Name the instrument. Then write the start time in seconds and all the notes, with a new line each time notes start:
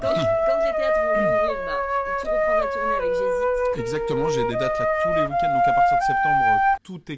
flute
0.00 E5
0.72 D#5
1.48 C#5
2.24 D#5
2.61 C#5
2.99 B4
3.77 A#4
4.52 D#5
5.30 F5
6.00 G5